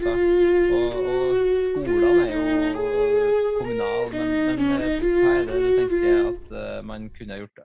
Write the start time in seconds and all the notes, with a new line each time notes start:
0.00 F4
0.92 F#4
1.86 F4
2.28 D#4
2.74 G#4
3.64 A#4
4.12 D#4
4.57 C#4
4.79 D#4
5.00 F4
5.49 F#4
5.89 F4